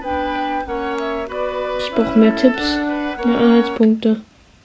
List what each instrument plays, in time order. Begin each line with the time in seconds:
0.00 bassoon B3, clarinet D4, oboe B4, flute G5
0.64 bassoon A#3, clarinet C#4, oboe C#5, flute F#5
0.97 flute E5
1.26 bassoon B3, clarinet F#4, oboe B4, flute D5
1.88 bassoon C#4, clarinet E4, flute E5
2.22 oboe A4
2.54 clarinet D4, bassoon D4, flute F#5
2.88 oboe B4
3.16 bassoon A#3, clarinet C#4, oboe C#5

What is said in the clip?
Ich brauche mehr Tipps, mehr Anhaltspunkte,